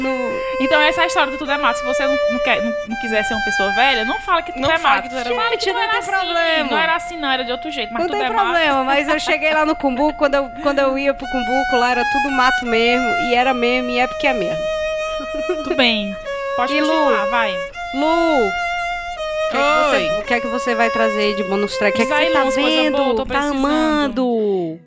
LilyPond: \new Staff \with { instrumentName = "violin" } { \time 4/4 \tempo 4 = 83 c''2 d''2 | g''2 f''2~ | f''1~ | f''2.~ f''8 fis''8~ |
fis''8 gis''8 fis''8 f''4 dis''4.~ | dis''2~ dis''8 cis''4.~ | cis''8 f''2 dis''8 f''8 dis''8 | cis''2 c''2 | }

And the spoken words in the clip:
no- Então, essa é a história do Tudo é Mato. Se você não, não quer, não, não quiser ser uma pessoa velha, não fala que tudo Não é mato. que tudo era Fala mato. que não Não era tem assim. problema. Não era assim, não. Era de outro jeito. Mas Não tudo tem é problema, mas eu cheguei lá no Cumbuco, quando eu, quando eu ia pro Cumbuco, lá era tudo mato mesmo, e era mesmo, e é porque é mesmo. mato. Tudo bem. Pode E, Lu? continuar, vai. Lu, que, é que você, o que é que você vai trazer aí de bônus track? O que é que você tá vendo? boas, tô tá precisando. amando?